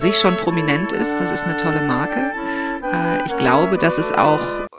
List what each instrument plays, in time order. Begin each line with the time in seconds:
0.00 bassoon A3, clarinet A4, oboe C#5, flute E5
0.45 clarinet E4, oboe A4, flute C#5
0.92 bassoon D3, clarinet D4, flute F#5
1.86 bassoon D4
2.09 flute G5
2.32 bassoon C#4, clarinet E4, flute A5
2.80 bassoon B3, clarinet D4, oboe B4, flute G5
3.26 bassoon A#3, clarinet C#4, oboe C#5, flute F#5
3.52 flute E5
3.72 bassoon B3, clarinet F#4, oboe B4, flute D5
3.99 bassoon A3
4.19 bassoon G#3, clarinet F4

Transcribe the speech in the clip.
sich schon prominent ist. Das ist eine tolle Marke. Äh, ich glaube, dass es auch